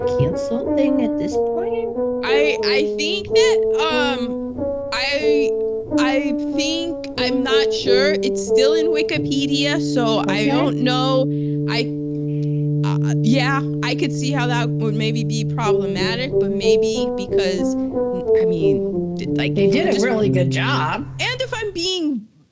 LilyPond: \new Staff \with { instrumentName = "tuba" } { \time 4/4 \tempo 4 = 92 b8 cis'8 d'4 ais4 b8 a8 | gis4 a4 b4 cis'4 | a4 d'4 cis'4 b8 a8 | g4 a4 d2~ |
d1~ | d1 | g8 fis8 g8 a8 b8 g8 c'8 b8 | a8 g8 f8 d8 g4 c4 | }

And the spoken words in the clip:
cancel thing at this point. I. I think that um I I think I'm not sure. It's still in Wikipedia, so I don't know. I uh, yeah, I could see how that would maybe be problematic, but maybe because I mean, like They did a just- really good job. And if I'm being